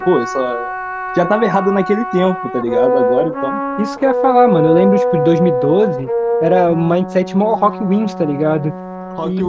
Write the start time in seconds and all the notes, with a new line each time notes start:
0.00 F#4
2.65 B3
3.32 C#4
4.02 B3
6.02 A#3
6.66 F#3